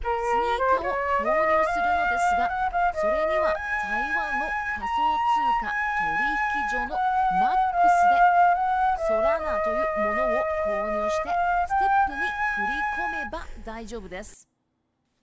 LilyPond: \new Staff \with { instrumentName = "flute" } { \time 4/4 \tempo 4 = 144 ais'4. c''8 cis''4 dis''4 | f''2 fis''8 f''8 dis''4~ | dis''8 gis''2. ais''8~ | ais''4. gis''2~ gis''8~ |
gis''8 fis''2 f''4.~ | f''8 fis''4 e''4 dis''4.~ | dis''2. f''4 | g''4 gis''2. | }